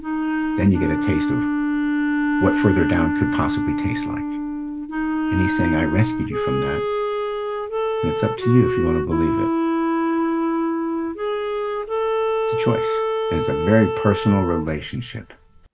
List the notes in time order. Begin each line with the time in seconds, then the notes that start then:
0.00 D#4
0.71 D4
4.88 D#4
6.29 G#4
7.69 A4
8.38 F#4
9.08 E4
11.15 G#4
11.87 A4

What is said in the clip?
Then you get a taste of what further down could possibly taste like. And he's saying, I rescued you from that. And it's up to you if you want to believe it. It's a choice. And it's a very personal relationship.